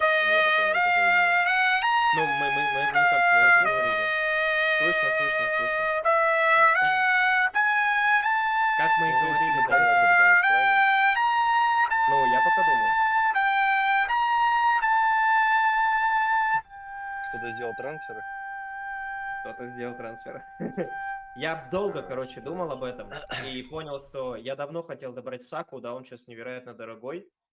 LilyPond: \new Staff \with { instrumentName = "trumpet" } { \time 4/4 \tempo 4 = 82 dis''4 f''4 fis''8 ais''8 gis''4 | f''4 dis''2.~ | dis''16 e''4 fis''4 gis''4 a''8.~ | a''4~ a''16 f''4 g''4 ais''8.~ |
ais''16 a''2 g''4 ais''8.~ | ais''16 a''2~ a''8 g''4~ g''16~ | g''1~ | g''1 | }